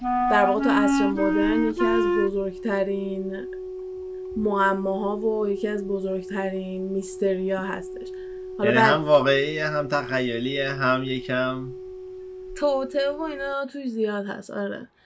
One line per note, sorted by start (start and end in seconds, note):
0.00 0.56 B3
0.56 1.13 C#4
1.13 1.70 D#4
1.76 2.29 F4
2.29 13.53 F#4